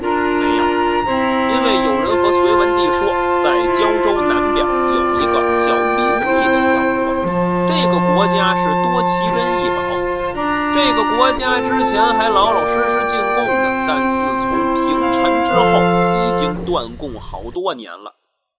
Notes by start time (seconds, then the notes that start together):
0.00 D4 F4 A#4 A#5
1.05 C4 E4 C5
2.06 F4 A5
3.64 E4
4.14 D4 D5
4.66 C4
5.19 A#3 G5
6.23 C4 E4 C5
7.23 F3 F4 A5
9.32 F4
10.34 D4 D5 A#5
11.37 C4 A5
11.44 A4
12.42 A#3 D5 G5
13.45 C4 C5
14.50 E4
15.00 F5
15.51 F3 A4